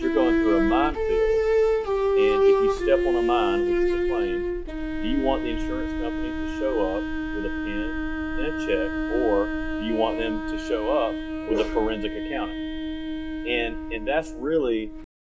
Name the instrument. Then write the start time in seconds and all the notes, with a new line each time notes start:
viola
0.00 E4
0.94 A4
1.85 G4
2.78 F4
4.67 D#4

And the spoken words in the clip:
you're going through a minefield. And if you step on a mine, which is a claim, do you want the insurance company to show up with a pen and a check, or do you want them to show up with a forensic accountant. And, and that's really